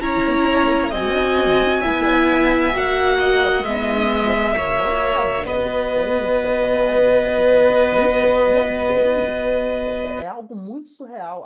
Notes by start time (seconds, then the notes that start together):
0.00 C#4 E4 C#5 A#5
0.90 C4 D#5 G#5
0.97 F#4
1.80 B3 E4 E5
2.72 A#3 F#4 F#5
3.18 D#5
3.63 G#3 B3 E5
4.56 A#3 F#4 C#5
5.45 B3 B4 D#5